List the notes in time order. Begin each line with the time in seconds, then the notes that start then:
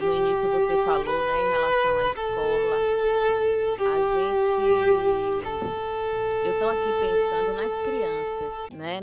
0.00 G4
1.06 B4
2.15 A4
3.78 G4
5.44 A4